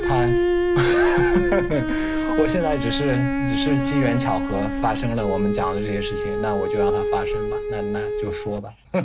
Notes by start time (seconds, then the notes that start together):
0.00 F4
1.73 D#4
2.58 C#4
5.16 G#4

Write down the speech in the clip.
他，我现在只是只是机缘巧合发生了，我们讲的这些事情，那我就让它发生吧，那那就说吧。